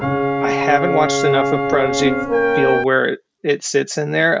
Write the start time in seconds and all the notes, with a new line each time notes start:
0.00 C#3 C#4 G#4 F5
1.71 C#4
1.98 C4
2.27 A#3 A#4 G5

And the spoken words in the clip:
I haven't watched enough of Prodigy to feel where it, it sits in there.